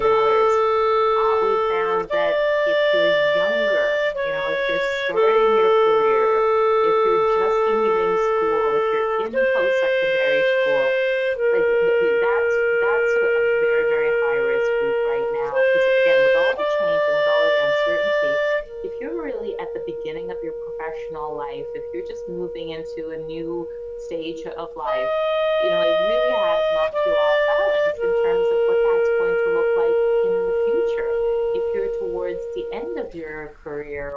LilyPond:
\new Staff \with { instrumentName = "clarinet" } { \time 4/4 \tempo 4 = 58 a'2 d''2 | cis''4 a'2.~ | a'4 c''2 ais'4~ | ais'2. c''4 |
d''2 ais'2~ | ais'1 | dis''2 d''4 ais'4~ | ais'1 | }